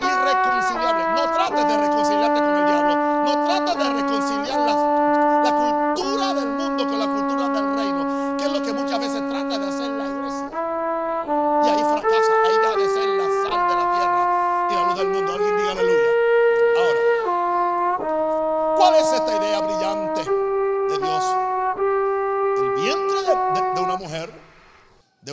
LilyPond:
\new Staff \with { instrumentName = "trombone" } { \time 4/4 \tempo 4 = 80 fis'4 e'4 d'2~ | d'4 cis'4 d'2 | cis'1~ | cis'2 e'4 d'4 |
a'4 g'4 f'2 | g'8 gis'8 ais'2 f'4 | dis'2. g'4 | fis'4 g'2 fis'4 | }